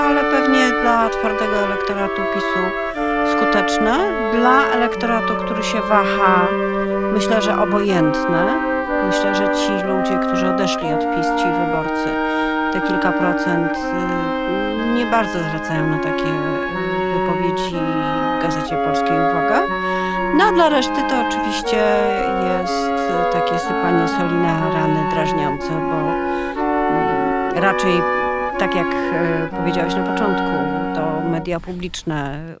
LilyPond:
<<
  \new Staff \with { instrumentName = "flute" } { \time 4/4 \tempo 4 = 61 fis''4 d''4 e''4 f''4 | e''4 d''2. | c''4 d''4 dis''4 f''4 | g''2. gis''4~ |
gis''4 ais''4 gis''4 f''4 | ais''4 gis''4 fis''4 f''4 | fis''8 gis''8 a''4 gis''4 fis''4 | gis''2 fis''2 | }
  \new Staff \with { instrumentName = "oboe" } { \time 4/4 d''4 b'4 cis''4 d''4 | cis''4 d''8 c''4. b'4 | g'2. ais'4~ | ais'2 c''2 |
cis''2 dis''4 cis''4~ | cis''4 c''4 cis''2~ | cis''2~ cis''8 b'8 a'4 | d''4 cis''8 b'8 ais'2 | }
  \new Staff \with { instrumentName = "clarinet" } { \time 4/4 a'4 g'2 a'4~ | a'2 g'4. f'8 | dis'4 d'4 c'4 d'4 | dis'1 |
f'4 fis'4 dis'4 gis'4 | fis'8 f'8 dis'4 ais'4 gis'4 | cis'4 fis'4 f'4 fis'4~ | fis'4 f'4 cis'2 | }
  \new Staff \with { instrumentName = "bassoon" } { \time 4/4 d'4 g'8 fis'8 e'4 d'4 | a4 fis4 g2 | c'4 b4 c'4 ais4 | dis'4 d'4 c'4 gis4 |
cis'4 fis4 c'4 cis'4 | fis4 gis4 ais8 c'8 cis'8 b8 | a8 gis8 fis4 cis'4 d'8 cis'8 | b4 cis'4 fis2 | }
>>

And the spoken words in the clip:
ale pewnie dla twardego elektoratu PiSu skuteczne. Dla elektoratu, który się waha, myślę, że obojętne. Myślę, że ci ludzie, którzy odeszli od PiS, ci wyborcy, te kilka procent, y, nie bardzo zwracają na takie y, wypowiedzi w Gazecie Polskiej uwagę. No a dla reszty to oczywiście jest takie sypanie soli na rany drażniące, bo mm, raczej tak jak e, powiedziałeś na początku, to media publiczne